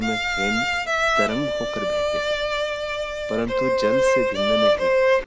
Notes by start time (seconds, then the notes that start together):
0.01 F5
0.86 E5
1.28 D5
3.48 C5
4.34 D5
4.78 C5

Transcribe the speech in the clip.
में फेन तरंग होकर बहते हैं, परंतु जल से भिन्न नहीं,